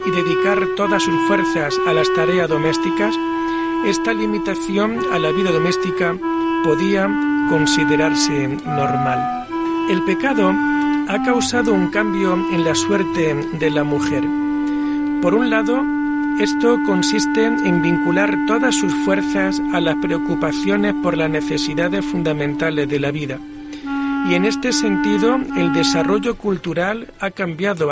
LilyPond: \new Staff \with { instrumentName = "clarinet" } { \time 4/4 \tempo 4 = 73 fis'4 e'4 fis'4 e'4~ | e'2 fis'4. e'8~ | e'8 d'2 b4 e'8~ | e'8 d'4 c'8 d'8 e'4.~ |
e'8 d'2.~ d'8~ | d'1~ | d'1~ | d'4 cis'4 d'4 cis'4 | }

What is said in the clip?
y dedicar todas sus fuerzas a las tareas domésticas, esta limitación a la vida doméstica podía considerarse normal. El pecado ha causado un cambio en la suerte de la mujer. Por un lado, esto consiste en vincular todas sus fuerzas a las preocupaciones por las necesidades fundamentales de la vida, y en este sentido el desarrollo cultural ha cambiado